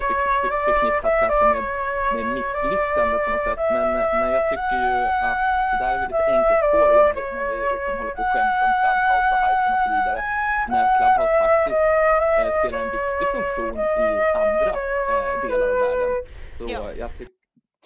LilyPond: \new Staff \with { instrumentName = "flute" } { \time 4/4 \tempo 4 = 118 cis''4 d''4 e''8 d''8 cis''4~ | cis''4 d''2 e''4~ | e''4 fis''2. | e''4 d''4 cis''2 |
fis''1 | gis''4 fis''4 e''4 dis''4 | e''8 dis''8 cis''2 dis''4~ | dis''4 cis''4. b'4. | }